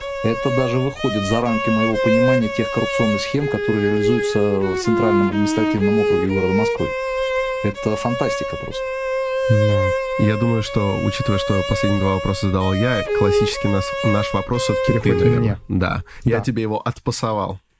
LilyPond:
\new Staff \with { instrumentName = "violin" } { \time 4/4 \tempo 4 = 124 cis''2 dis''4 cis''4 | c''4 cis''2 gis'4~ | gis'4. fis'8 f'4 dis'4 | gis'4 ais'4 c''2 |
cis''2 c''2~ | c''2 cis''2~ | cis''2 dis''4 gis'4 | cis''2 c''4 gis'4 | }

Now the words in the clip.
это даже выходит за рамки моего понимания тех коррупционных схем, которые реализуются в Центральном административном округе города Москвы. Это фантастика просто. Да. Я думаю, что, учитывая, что последние два вопроса задал я, классический наш, наш вопрос все-таки Переходит ты, наверное. мне. Да. да. Я тебе его отпасовал.